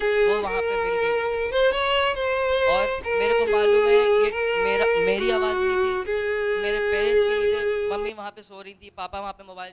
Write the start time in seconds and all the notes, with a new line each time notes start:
0.00 G#4
0.46 A#4
1.51 C5
1.71 C#5
2.14 C5
3.04 A#4
3.46 G#4
4.31 A#4
5.19 F#4
6.05 G#4